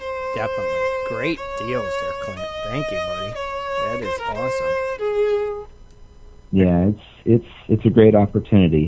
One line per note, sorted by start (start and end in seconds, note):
0.00 1.33 C5
1.36 2.36 C#5
2.36 3.35 D#5
3.35 4.01 C#5
4.03 4.18 C5
4.18 4.34 A#4
4.35 4.98 C5
4.98 5.65 G#4